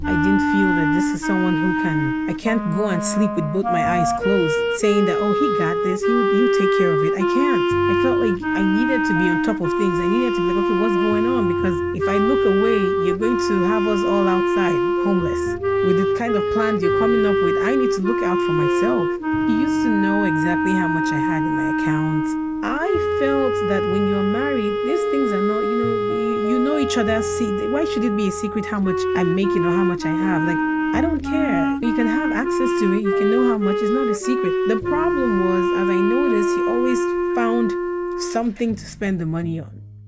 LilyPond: \new Staff \with { instrumentName = "clarinet" } { \time 4/4 \tempo 4 = 50 d'4 dis'4 gis4 ais8 ais'8 | gis'4 g'4 f'4 dis'4 | f'2 g'4 f'4~ | f'4 g'8 gis'8 g'4 f'4 |
dis'2. gis'4~ | gis'1 | fis'8 f'8 dis'4 cis'8 dis'8 f'8 g'8 | gis'8 fis'8 f'2. | }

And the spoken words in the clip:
I didn't feel that this is someone who can, I can't go and sleep with both my eyes closed saying that, oh, he got this, he would, he'll take care of it. I can't. I felt like I needed to be on top of things. I needed to be like, okay, what's going on? Because if I look away, you're going to have us all outside, homeless with the kind of plans you're coming up with, I need to look out for myself. He used to know exactly how much I had in my account. I felt that when you're married, these things are not, you know, you, you know each other. See, why should it be a secret how much I'm making or how much I have? Like, I don't care. You can have access to it. You can know how much. It's not a secret. The problem was, as I noticed, he always found something to spend the money on.